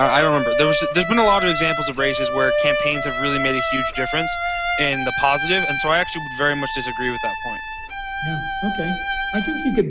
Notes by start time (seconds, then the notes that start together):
0.00 D5
0.94 E5
1.99 D5
2.93 E5
3.93 F5
4.90 G5
5.92 A5
7.89 G5